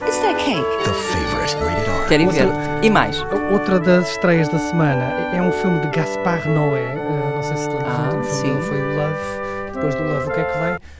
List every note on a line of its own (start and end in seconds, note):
0.00 0.52 B3
0.00 0.51 D4
0.00 0.28 F#4
0.00 0.53 B4
0.28 0.54 G#4
0.51 0.77 A3
0.51 1.04 E4
0.51 4.89 A4
0.51 1.02 C#5
0.77 1.04 G3
1.02 1.32 F#3
1.02 1.84 D4
1.02 1.54 D5
1.32 1.59 D3
1.59 2.10 A3
1.59 2.12 E5
1.84 2.08 C#4
2.08 3.28 D3
2.08 3.13 D4
2.08 3.29 F#5
3.18 3.79 F#4
3.29 3.83 D4
3.29 3.81 D5
3.79 4.36 C#4
3.79 4.31 E4
3.79 4.34 E5
4.34 6.44 D4
4.34 4.87 D4
4.34 4.86 F#5
4.87 5.39 B3
4.87 5.39 B4
4.87 5.39 G5
5.39 5.90 A3
5.39 5.92 F#4
5.39 5.91 F#5
5.90 6.42 G3
5.90 6.43 B4
5.90 6.95 E5
6.43 6.99 A3
6.43 6.95 C#4
6.43 8.01 A4
6.95 8.04 D3
6.95 8.66 D4
6.95 8.01 F#5
8.01 9.73 G3
8.01 9.72 B4
8.01 9.73 D5
8.70 10.25 G4
9.73 9.99 C4
9.73 10.78 C5
9.73 10.27 E5
9.99 10.25 B3
10.25 10.78 A3
10.25 10.78 A4
10.25 10.78 F5